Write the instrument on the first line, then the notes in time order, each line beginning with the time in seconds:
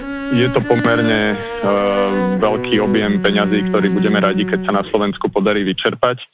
cello
0.00 C#4
0.62 D4
1.19 A#3
1.78 B3
2.42 B2
3.03 F#3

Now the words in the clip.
je to pomerne uh, veľký objem peňazí, ktorý budeme radi, keď sa na Slovensku podarí vyčerpať.